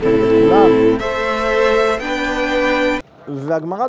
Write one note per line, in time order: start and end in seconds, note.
0.00 0.99 A2
0.00 1.00 C4
0.00 1.00 E4
0.00 0.99 A4
0.99 1.98 A3
0.99 2.00 A4
0.99 2.00 C5
0.99 1.99 E5
1.98 2.98 B3
1.98 3.00 D4
1.98 3.01 B4
1.98 2.99 G5